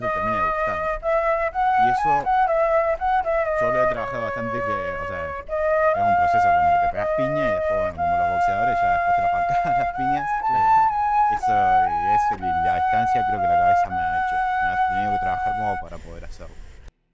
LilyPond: \new Staff \with { instrumentName = "flute" } { \time 4/4 \tempo 4 = 121 dis''2 e''4 fis''4 | gis''8 fis''8 e''4 fis''8 e''8 dis''4 | cis''2. dis''4 | f''2 dis''2 |
f''1 | fis''8 gis''8 a''4 gis''4 fis''4 | gis''4 fis''2 f''4 | fis''1 | }